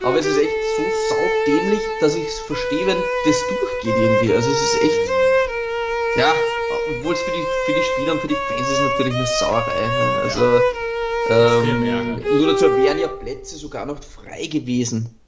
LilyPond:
\new Staff \with { instrumentName = "violin" } { \time 4/4 \tempo 4 = 145 fis'8 g'8 a'2.~ | a'2 b'2~ | b'4~ b'16 c''4 ais'4.~ ais'16~ | ais'16 c''4 ais'2~ ais'8.~ |
ais'4 c''2. | cis''2 dis''4 cis''4~ | cis''4 b'4 ais'2~ | ais'4. gis'8 g'2 | }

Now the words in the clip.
Aber es ist echt so saudämlich, dass ich es verstehe, wenn das durchgeht irgendwie. Also es ist echt, ja, obwohl es für die, für die Spieler und für die Fans ist natürlich eine Sauerei. Ne? Also extrem ähm, nur dazu wären ja Plätze sogar noch frei gewesen.